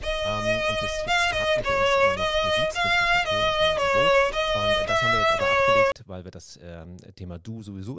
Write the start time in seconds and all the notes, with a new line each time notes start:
0.03 D#5
1.07 F5
1.32 D#5
1.64 C#5
2.16 D#5
2.74 F5
3.25 D#5
3.77 C#5
4.32 D#5
4.87 E5
5.39 C#5